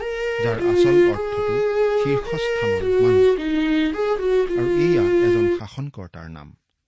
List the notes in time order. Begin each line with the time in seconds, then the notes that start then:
0.00 A#4
0.59 F4
1.13 G#4
2.26 A#4
2.80 F#4
3.37 D#4
3.93 G#4
4.18 F#4
4.48 F4